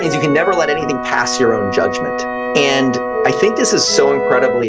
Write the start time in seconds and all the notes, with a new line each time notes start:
0.00 A#3 F#4 C#5 F#5
0.77 B3 B4 D#5
3.11 A3
3.86 G#3 B3 E5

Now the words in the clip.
means you can never let anything pass your own judgment. And I think this is so incredibly